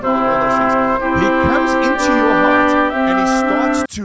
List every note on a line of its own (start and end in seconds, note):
0.00 0.97 C3
0.00 1.00 C4
0.00 0.99 E4
0.00 1.94 C5
0.99 1.97 C4
0.99 1.97 E4
0.99 3.86 G4
1.94 2.92 B3
1.94 2.93 D4
1.94 2.89 D5
2.89 3.86 C4
2.89 3.41 C4
2.89 3.86 E5
3.41 3.86 D4